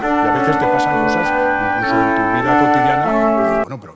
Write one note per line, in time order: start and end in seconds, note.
0.00 1.82 D4
0.00 0.32 D4
0.00 0.61 A4
0.00 1.21 F#5
0.33 0.61 C#4
0.61 0.91 B3
0.61 1.81 B4
0.91 1.21 A3
1.21 1.81 B3
1.21 2.44 G5
1.81 2.41 C#4
1.81 2.42 E4
1.81 3.33 A4
2.42 3.03 D4
2.42 3.02 D4
2.42 3.05 F#5
3.02 3.63 A3
3.02 3.64 C#4
3.02 3.64 E5
3.36 3.64 G4